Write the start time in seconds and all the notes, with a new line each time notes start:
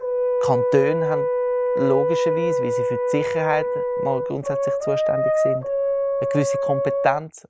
0.00 B4
4.42 C#5
4.80 D#5
5.61 C#5